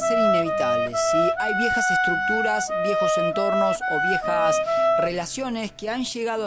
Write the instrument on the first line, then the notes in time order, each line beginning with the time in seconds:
clarinet
0.00 E5
0.44 D#5
0.92 E5
1.35 F#5
2.67 D#5
3.32 E5
3.79 F#5
4.21 D#5
4.65 E5